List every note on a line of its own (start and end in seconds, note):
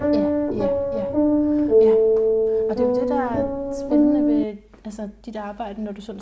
0.00 0.52 D4
0.58 1.13 C#4
1.13 1.68 D4
1.68 2.76 A3
2.76 3.32 B3
3.33 3.89 C#4
3.89 4.43 D4